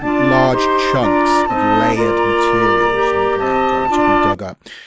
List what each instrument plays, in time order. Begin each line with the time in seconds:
0.00 bassoon D4, clarinet F4, oboe D5, flute A5
0.51 bassoon D#4, clarinet G4, oboe C5, flute C6
1.01 bassoon D4, clarinet F4, oboe D5, flute A#5
1.46 bassoon C4, clarinet D#4, oboe D#5, flute A5
1.95 bassoon A#3, clarinet F4, oboe D5, flute A#5
2.92 clarinet G4
3.39 bassoon C4, oboe D#5, flute A5
3.88 bassoon D4, clarinet F4, oboe D5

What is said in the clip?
large chunks of layered materials on the ground, right, which has been dug up